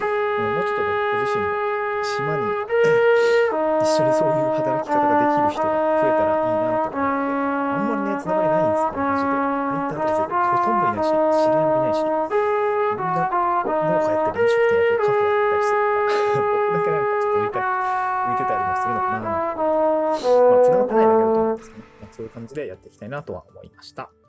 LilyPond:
\new Staff \with { instrumentName = "trombone" } { \time 4/4 \tempo 4 = 89 gis'1 | ais'4~ ais'16 dis'2 d'8.~ | d'16 dis'2 cis'4.~ cis'16~ | cis'16 dis'4 cis'4. dis'8 f'8.~ |
f'16 dis'2 gis'4 fis'8 f'16~ | f'16 dis'4 ais'4 gis'4.~ gis'16~ | gis'2 fis'2~ | fis'8 e'8 dis'4 b4 a4 | }